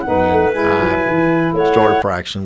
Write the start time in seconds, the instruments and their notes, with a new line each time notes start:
0.00 saxophone D#4, flute F#5
0.06 tuba B3, clarinet B4
0.30 tuba A3
0.52 tuba G#3, saxophone E4, flute G#5
0.80 tuba F#3
1.06 tuba E3
1.52 tuba A3, clarinet C#5, flute F#5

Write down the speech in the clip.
when I started practicing,